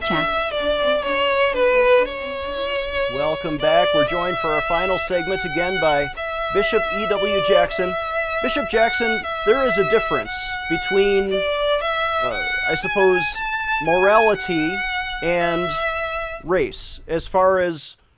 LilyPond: \new Staff \with { instrumentName = "violin" } { \time 4/4 \tempo 4 = 117 e''4 d''4 cis''4 b'4 | cis''2. d''4 | e''2 fis''2 | e''2 d''4 e''4~ |
e''4 fis''4 e''2 | fis''2 d''4 e''4 | fis''4 gis''4 a''4 gis''4 | fis''2 e''2 | }